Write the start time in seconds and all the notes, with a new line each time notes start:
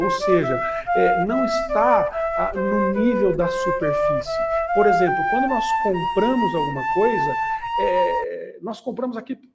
0.00 C5
0.20 D5
0.41 E5
0.85 F5
1.28 E5
1.69 D5
2.11 E5
2.54 C5
2.93 B4
3.41 C5
3.80 D5
4.25 E5
4.67 F5
5.06 G5
5.48 A5
5.93 A#5
6.75 A5
7.61 A#5